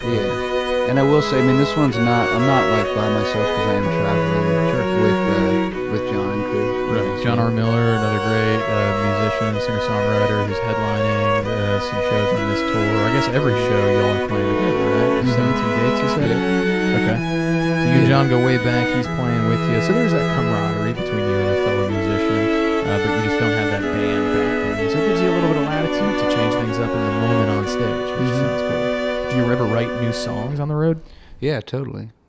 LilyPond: <<
  \new Staff \with { instrumentName = "violin" } { \time 4/4 \tempo 4 = 63 dis''4 e''4 fis''8 e''8 dis''4 | cis''2 b'2 | fis''4 e''4 dis''4 cis''4 | dis''4 e''4 dis''4 b'4 |
e''4 fis''4 gis''4 fis''4 | e''2 d''4 e''4 | fis''4 e''2 d''4 | cis''4 d''2. | }
  \new Staff \with { instrumentName = "violin" } { \time 4/4 b'2 cis''4. b'8~ | b'4 ais'4 fis'2 | cis''2 b'4 ais'8 cis''8 | b'4. ais'8 b'4 fis'4 |
b'4 a'4 b'2~ | b'2. a'4~ | a'4 gis'4 a'4 fis'4~ | fis'1 | }
  \new Staff \with { instrumentName = "viola" } { \time 4/4 fis'4 gis'4 fis'4. gis'16 a'16 | gis'4 fis'8 e'8 dis'2 | fis'1~ | fis'4 e'4 fis'4 dis'8 cis'8 |
b4 cis'8 dis'8 e'4. dis'8 | gis'2 fis'4 e'4 | d'4 b4 cis'4 d'4 | cis'4 b2. | }
  \new Staff \with { instrumentName = "cello" } { \time 4/4 b4 gis4 ais4 b4 | e4 fis4 b,2 | ais2 b4 ais4 | b4 cis'4 b4 a4 |
gis4 fis4 e4 b4 | e2 b4 cis'4 | d'2 a4 b4 | ais4 b2. | }
>>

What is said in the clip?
Uh, Yeah. And I will say, I mean, this one's not. I'm not like by myself because I am traveling. Sure. With uh, with John and crew. Right. so- John R. Miller, another great uh, musician, singer songwriter who's headlining uh, some shows on this tour. I guess every Mhm. show y'all are playing together, right? Mhm. 17 dates, you said? Yep. Okay. So you and John go way back. He's playing with you. So there's that camaraderie between you and a fellow musician, uh, but you just don't have that band backing you. So it gives you a little bit of latitude to change things up in the moment on stage, which Mhm. sounds cool. Do you ever write new songs on the road? Yeah, totally.